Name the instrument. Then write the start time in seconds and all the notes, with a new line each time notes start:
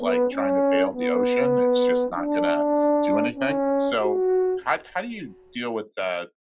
horn
0.00 B3
0.30 C#4
0.92 B3
2.15 D4
3.34 C#4
4.00 F#4